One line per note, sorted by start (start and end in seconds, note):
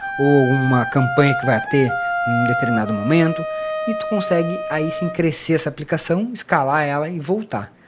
0.00 0.94 G5
0.94 1.41 F5
1.41 1.64 G5
1.65 1.87 G#5
1.87 2.81 F5
2.83 5.17 D#5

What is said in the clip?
ou uma campanha que vai ter em um determinado momento, e tu consegue aí sim crescer essa aplicação, escalar ela e voltar.